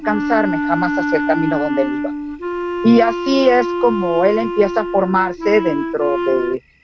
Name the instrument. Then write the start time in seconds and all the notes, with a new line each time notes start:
clarinet
0.00 D4
2.38 F4
5.37 E4
5.96 F4